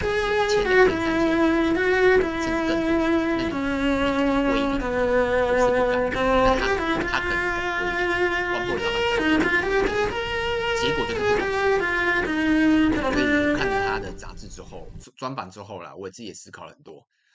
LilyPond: \new Staff \with { instrumentName = "cello" } { \time 4/4 \tempo 4 = 137 gis'4. fis'8 e'2 | fis'4 e'2. | cis'2. b4~ | b2 c'4 g'8 e'8 |
f'1 | ais'4 dis'8 f'8 g'8 gis'8 ais'4~ | ais'4. gis'8 g'4 f'4 | dis'4. d'16 c'16 d'4 g'4 | }